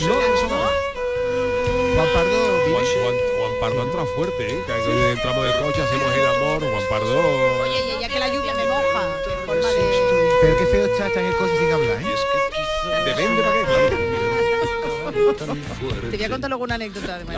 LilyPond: \new Staff \with { instrumentName = "violin" } { \time 4/4 \tempo 4 = 125 b'4 cis''4 b'2~ | b'1~ | b'4.~ b'16 cis''4 dis''4 cis''16~ | cis''4.~ cis''16 c''2~ c''16~ |
c''8. cis''2. b'16~ | b'2. ais'4~ | ais'4 cis''4 dis''4. cis''8~ | cis''8 c''8 ais'2~ ais'8 gis'8 | }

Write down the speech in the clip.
No, no amor? Juan Pardo vive. Juan, Juan, Juan Pardo entra fuerte, ¿eh? Que entramos del coche, hacemos el amor, Juan Pardo. Oye, y ya que la lluvia me moja, qué forma de... Pero qué feo está, está en el coche sin hablar, ¿eh? Depende para qué, claro. Te voy a contar luego una anécdota de.